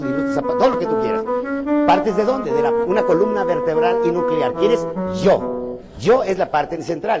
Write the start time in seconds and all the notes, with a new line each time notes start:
0.00 C#4
0.41 B3
0.82 A3
1.24 B3
1.42 C#4
1.65 D4
2.06 G#3
2.48 A#3
2.87 B3
3.73 A#3
4.14 B3
4.52 E3
4.94 F#3
5.36 B2